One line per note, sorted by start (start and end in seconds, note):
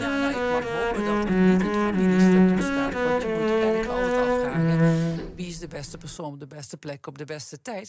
0.00 0.32 C#4
0.32 0.62 B3
0.62 0.94 A#3
0.95 1.27 G#3
1.28 1.60 F#3
1.62 1.93 G#3
1.93 2.57 F#3
2.60 2.92 C#4
2.92 3.21 B3
3.21 3.85 A3
3.85 4.50 B3
4.53 5.18 E3